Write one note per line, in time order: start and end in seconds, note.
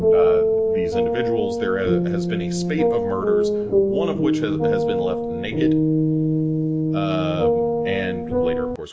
0.00 0.91 A3
0.91 1.84 A#3
1.86 2.78 F3
2.78 3.21 A#3
3.21 3.67 G#3
3.70 4.15 G3
4.15 4.59 D#3
4.59 5.51 A#3
5.53 7.38 D#3
7.38 8.30 A#3
8.30 8.76 B3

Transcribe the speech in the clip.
uh, these individuals. There ha- has been a spate of murders, one of which has, has been left naked. Um, and later, of course,